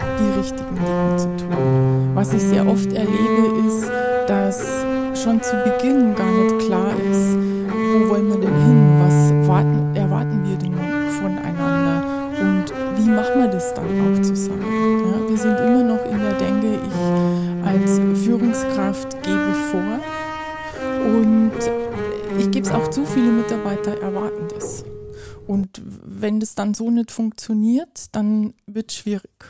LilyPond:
\new Staff \with { instrumentName = "double bass" } { \time 4/4 \tempo 4 = 78 c'4 f4 c4 g4 | a4 b4 c'4 b4 | a4 g4 a4 d4~ | d2 d'4 cis'4 |
d'8 c'8 b4 g4 a4 | b4 c'4 f4 g4 | c'4 d'4 dis'4 c'4 | ais8 gis8 g8 dis8 gis2 | }